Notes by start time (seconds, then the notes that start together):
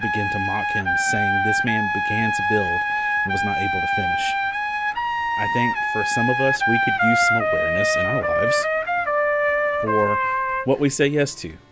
0.00 G#5
0.84 G5
1.66 G#5
3.29 G5
4.52 G#5
4.95 A#5
5.75 G#5
6.59 G5
6.99 F5
7.39 D#5
8.22 D5
8.63 D#5
8.86 F5
9.06 D5
9.87 C5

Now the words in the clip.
begin to mock him, saying, This man began to build and was not able to finish. I think for some of us, we could use some awareness in our lives for what we say yes to,